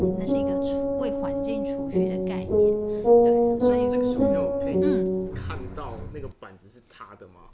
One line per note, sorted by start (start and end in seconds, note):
0.00 0.27 F#3
0.27 1.93 C#4
1.93 2.48 F#3
2.50 3.04 G#3
3.04 3.59 A#3
3.60 4.16 B3
4.18 4.72 C#4
4.72 5.28 F#3